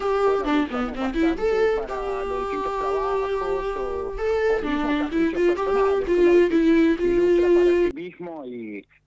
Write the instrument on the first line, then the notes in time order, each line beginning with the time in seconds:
viola
0.00 G4
0.44 D4
0.70 B3
0.95 C4
1.14 E4
1.37 A4
1.88 G4
4.18 A4
4.63 D4
5.11 E4
5.35 F4
5.56 G4
6.07 F4
6.50 E4
6.98 F4